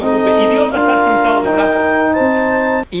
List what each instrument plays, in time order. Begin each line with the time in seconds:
0.00 tuba C4, trombone D#4, horn A4, clarinet D#5
0.70 tuba D4, trombone F4, horn A#4, clarinet F5
1.43 trombone D#4, tuba D#4, clarinet G5
2.12 horn C5, clarinet A5
2.19 tuba C4